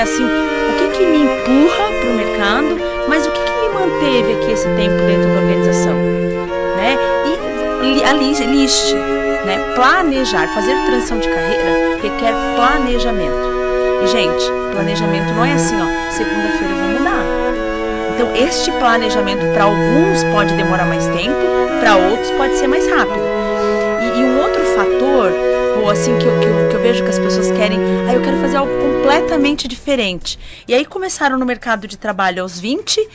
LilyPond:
<<
  \new Staff \with { instrumentName = "violin" } { \time 4/4 \tempo 4 = 65 dis''2. d''4 | c''2. cis''4 | dis''4 f''16 e''4.~ e''16 a''4 | gis''4 fis''4 dis''2 |
gis''2. fis''4~ | fis''4 gis''2 fis''4~ | fis''4 e''2 dis''4 | cis''2. b'4 | }
  \new Staff \with { instrumentName = "violin" } { \time 4/4 ais'4 c''2 ais'4~ | ais'4 a'2 ais'4 | gis'2. fis'4 | b'4 cis''4 b'2~ |
b'2 cis''2 | b'2~ b'8 cis''8 dis''4 | b'2 cis''4. b'8~ | b'2 ais'4 fis'4 | }
  \new Staff \with { instrumentName = "viola" } { \time 4/4 g'2 f'2 | g'4 f'2. | dis'4 cis'2 fis'4 | e'4 cis'4 fis'2 |
e'1 | dis'4 e'2 fis'8 e'8 | fis'4 gis'4 fis'2 | gis'4 fis'4. e'8 dis'4 | }
  \new Staff \with { instrumentName = "cello" } { \time 4/4 dis'8 d'8 c'8 ais8 a4 ais4 | dis4 f2 ais4 | c'4 cis'2 dis'4 | e'4 ais4 b2 |
e4 e'8 dis'8 cis'8 b8 a4 | b4 e2 b8 cis'8 | dis'4 gis4 ais4 b4 | e4 fis2 b,4 | }
>>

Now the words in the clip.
Assim, o que que me empurra para o mercado, mas o que que me manteve aqui esse tempo dentro da organização, né? E a liste, né? Planejar, fazer transição de carreira requer planejamento. E gente, planejamento não é assim, ó, segunda-feira eu vou mudar. Então, este planejamento para alguns pode demorar mais tempo, para outros pode ser mais rápido. E, e um outro fator, Rô, assim, que eu, que, eu, que eu vejo que as pessoas querem, ah, eu quero fazer algo completamente diferente. E aí começaram no mercado de trabalho aos 20,